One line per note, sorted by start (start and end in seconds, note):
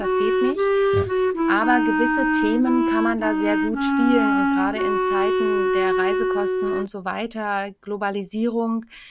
0.00 0.53 F#4
0.54 1.06 G4
1.06 1.32 F#4
1.34 1.58 E4
1.58 2.61 D#4
2.61 3.14 E4
3.19 3.71 D#4
3.71 4.74 C#4
4.74 6.85 F#4